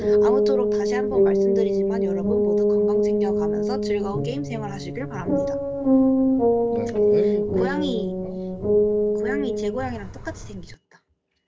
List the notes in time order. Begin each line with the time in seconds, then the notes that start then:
0.00 G#3
1.13 G3
2.23 G#3
4.14 C#3
5.28 C#4
5.83 C4
6.38 A#3
6.92 G#3
7.51 F#3
8.63 G#3